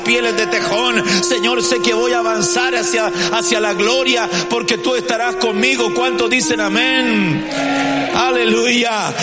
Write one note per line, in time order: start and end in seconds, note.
0.00 5.19 F4
5.20 5.75 F#4
5.75 6.33 F4
6.38 7.49 D#4
7.49 8.07 C#4
8.07 8.64 F4